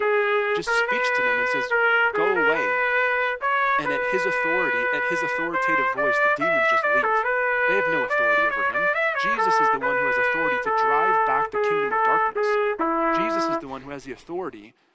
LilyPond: \new Staff \with { instrumentName = "trumpet" } { \time 4/4 \tempo 4 = 141 gis'4. ais'8 b'2 | ais'4 gis'8 ais'8 b'2 | cis''4 b'2.~ | b'4 c''4 d''4 e''4 |
d''8 a'8 b'2 d''4 | cis''8 d''8 e''8 cis''8 a'4 b'4~ | b'4 a'2 gis'4 | a'4 gis'4 e'2 | }